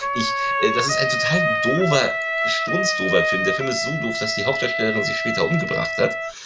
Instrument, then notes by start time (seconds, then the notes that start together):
trumpet
0.00 C#5
0.88 D#5
1.80 E5
2.68 D#5
3.60 E5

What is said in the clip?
Ich, äh, das ist ein total doofer, strunzdoofer Film. Der Film ist so doof, dass die Hauptdarstellerin sich später umgebracht hat.